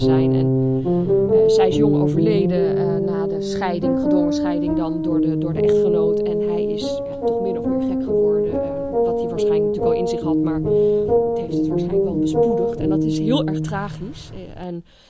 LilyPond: \new Staff \with { instrumentName = "tuba" } { \time 4/4 \tempo 4 = 141 c2 f8 g8 a4 | d4 e8 f8 g2~ | g4 c'8 d'4. dis'4 | dis4 gis2. |
cis'4 ais4 c'4 gis4 | cis'4 ais4 gis4 ais4 | dis4 gis4 ais4 dis8 f8 | g8 dis8 ais4 dis2 | }